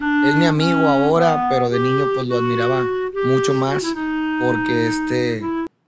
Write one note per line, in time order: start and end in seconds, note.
0.00 0.55 D4
0.56 1.13 C#4
1.14 1.70 B3
1.70 2.26 G4
2.26 3.11 F#4
3.12 3.66 G4
3.66 3.81 F#4
3.81 3.94 E4
3.94 5.35 D#4
5.38 5.67 E4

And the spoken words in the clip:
Es mi amigo ahora, pero de niño pues lo admiraba mucho más porque este,